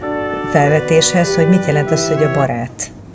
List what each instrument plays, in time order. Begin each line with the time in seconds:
0.00 tuba D4, horn F#4, trumpet A4, clarinet D5
0.63 tuba B3, trumpet B4
1.22 tuba G3, horn G4
1.85 tuba E3, clarinet E5
2.16 trumpet C#5